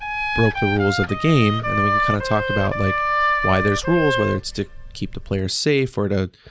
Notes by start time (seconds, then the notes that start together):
0.00 G#5
0.54 G5
0.79 F5
1.08 D#5
1.62 D5
2.18 C5
2.70 D5
3.83 C5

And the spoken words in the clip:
broke the rules of the game. And then we can kind of talk about like why there's rules, whether it's to keep the players safe or to